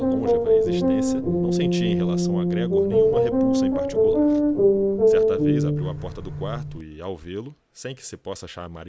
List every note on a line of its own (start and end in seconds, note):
0.00 0.21 C4
0.25 0.44 A#3
0.44 0.65 A3
0.65 0.81 F3
0.81 1.22 C4
1.25 2.70 F3
2.70 2.90 G3
2.91 3.11 A3
3.12 3.31 A#3
3.31 3.71 C4
3.71 3.92 C#4
3.94 4.13 A3
4.13 4.55 D4
4.57 4.98 G3
4.98 5.37 A3
5.37 5.79 D3